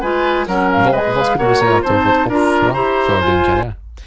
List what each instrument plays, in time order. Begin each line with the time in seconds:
0.00 bassoon G#3, clarinet F4, oboe B4, flute G#5
0.46 bassoon F#3, clarinet C#4, oboe A#4, flute F#5
0.71 flute F5
0.91 bassoon G#3, clarinet G#4, oboe B4, flute D#5
1.17 flute F5
1.36 bassoon A#3, clarinet F#4, oboe C#5, flute F#5
1.59 clarinet F4, flute A#5
1.82 bassoon C4, clarinet D#4, oboe C5, flute A5
2.28 bassoon D4, clarinet F4, oboe A#4, flute A#5
2.73 bassoon E4, clarinet G4, oboe C5
3.20 bassoon F4, clarinet F4, flute G#5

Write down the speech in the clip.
Vad, vad skulle du säga att du har fått offra för din karriär?